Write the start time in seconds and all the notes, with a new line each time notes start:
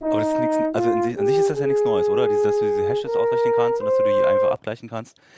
0.01 D#4
0.73 F4
1.16 G4
1.53 G#4
3.04 A#4
3.80 C5